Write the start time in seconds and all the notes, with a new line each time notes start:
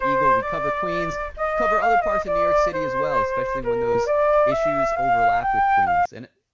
0.00 C5
0.41 D5
1.37 D#5
1.81 F5
2.01 D#5
2.26 D5
2.72 C5
3.63 A#4
4.06 D5
4.51 E5
4.96 F5
5.42 G5
5.86 F5